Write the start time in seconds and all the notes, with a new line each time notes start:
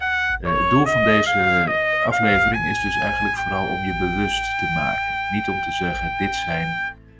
0.00 F#5
0.44 C#5
0.85 D#5
1.26 F5
1.67 D#5
2.11 F5
2.53 G#5
3.36 G5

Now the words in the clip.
Uh, het doel van deze aflevering is dus eigenlijk vooral om je bewust te maken. Niet om te zeggen: dit zijn